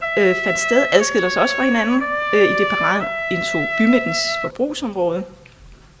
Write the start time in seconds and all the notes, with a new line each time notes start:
0.01 E5
1.00 C#5
2.00 D5
3.00 E5